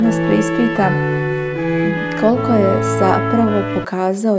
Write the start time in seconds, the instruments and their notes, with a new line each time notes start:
0.00 double bass E3, viola E4, oboe A4, clarinet C#5
0.79 double bass D3, viola F#4, clarinet B4
1.54 double bass E3, viola E4, oboe G#4
1.94 viola D4
2.32 double bass A2, viola C#4, oboe E4, clarinet A4
3.46 viola D4, clarinet B4